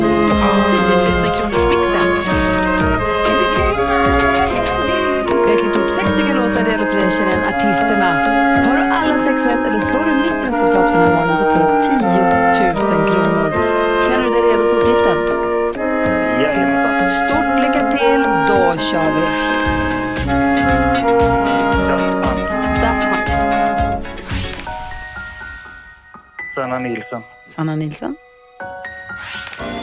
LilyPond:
<<
  \new Staff \with { instrumentName = "flute" } { \time 4/4 \tempo 4 = 80 dis''4 f''4 cis''4 dis''4~ | dis''4 f''4 dis''4 cis''4~ | cis''4 c''4 f''4. fis''8 | gis''2 f''4 g''4 |
f''4 dis''2 d''4~ | d''4 dis''4 f''2 | g''4 gis''2 f''4~ | f''4 dis''2 f''4 | }
  \new Staff \with { instrumentName = "oboe" } { \time 4/4 c''2 cis''4. c''16 ais'16 | c''4 cis''4 c''4 ais'4~ | ais'4 gis'2.~ | gis'4 c''4 ais'2 |
a'4 ais'4 c''4 ais'4~ | ais'4 gis'2. | ais'4 c''2 gis'4 | ais'2 gis'2 | }
  \new Staff \with { instrumentName = "clarinet" } { \time 4/4 gis'2 f'4 dis'4 | gis'2~ gis'8 fis'8 f'4 | dis'2 cis'2 | dis'2 d'4 dis'8 d'8 |
c'4 g'4 f'2~ | f'4 dis'4 cis'2~ | cis'4 dis'2 cis'4~ | cis'2 c'4 gis4 | }
  \new Staff \with { instrumentName = "bassoon" } { \time 4/4 gis8 g8 f8 gis8 ais8 gis8 fis4 | gis4 cis'4 gis4 ais8 gis8 | g4 gis4 cis4 cis'4 | c'4 gis4 ais4 dis4 |
f4 g4 a4 ais4~ | ais4 c'4 cis'4~ cis'16 c'8. | ais4 gis2 cis'8 c'8 | ais8 gis8 fis4 gis4 cis4 | }
>>